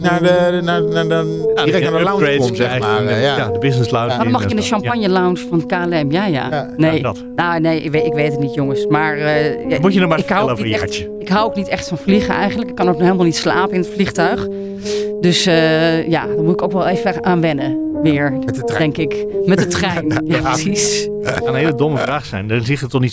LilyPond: \new Staff \with { instrumentName = "tuba" } { \time 4/4 \tempo 4 = 87 e8 fis8 gis4 a4 gis8 fis8 | gis4 ais4 b2~ | b2.~ b8 ais8~ | ais8 gis4 ais8 c'8 cis'4 gis8~ |
gis8 cis'4 b4 ais4 gis8~ | gis8 g4 gis4 ais4 gis8~ | gis8 ais4 dis'8 d'8 c'8 ais8 gis8 | g8 f8 dis4 gis4 ais4 | }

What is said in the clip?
naar de, naar, naar de, Ja, dat direct naar de lounge kon, zeg maar. de- ja. ja, de business lounge. Maar dan mag je in de champagne lounge van KLM. Ja, ja. Ja, nee, ja, dat. nou, nee ik, weet, ik weet het niet, jongens. Maar eh, Dan moet je nog maar ik hou vertellen ook over een niet jaartje. echt, Ik hou ook niet echt van vliegen eigenlijk. Ik kan ook helemaal niet slapen in het vliegtuig. Dus eh, ja, daar moet ik ook wel even aan wennen. Weer, Met de trein. denk ik. Met de trein. ja, precies. Kan een hele domme vraag zijn. Er liggen toch niet